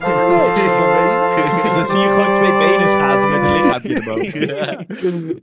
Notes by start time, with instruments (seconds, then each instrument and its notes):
0.00 bassoon F3, horn A4, saxophone C5, trumpet F5
1.87 bassoon G3, horn G4, trumpet D5
2.81 saxophone B4
3.30 horn F4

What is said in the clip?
knotsen van benen. Dan zie je gewoon twee benen schaatsen met een lichaampje erboven.